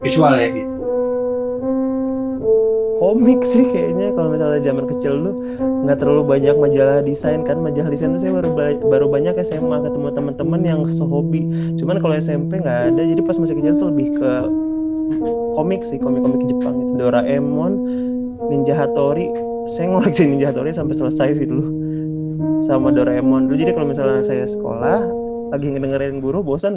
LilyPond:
\new Staff \with { instrumentName = "tuba" } { \time 4/4 \tempo 4 = 75 c'4 b4 c'4 a4 | b2. c'8 b8 | a4 b4 c'8 b8 a4 | b4 e2. |
e'4 d'4 dis'4 ais4 | b2. ais4~ | ais2 dis2 | dis'8 d'8 c'8 ais8 gis4 ais4 | }